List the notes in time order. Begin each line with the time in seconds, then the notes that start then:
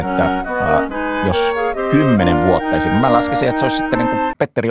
0.00 F#3 C#4 A#4 F#5
0.43 B3 F#4 D#5
0.65 A#3 C#4
0.88 G#3 D#4 B4 G#5
1.30 A#3 A#4 C#5 G5
1.55 G#4 F5
1.73 C4 G4 C5 D#5
2.17 D4 F4 A#4 F5
2.59 D#4 G5
3.02 A#3 D4 F5
3.45 D#4 G5
3.89 C4 C5 A5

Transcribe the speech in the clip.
että jos kymmenen vuotta esimerkiksi. Mä laskisin, että se olisi sitten niin kuin Petteri